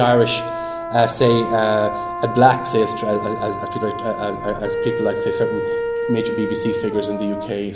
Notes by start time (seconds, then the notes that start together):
0.00 E4
1.15 F4
4.63 A#4
6.92 D#4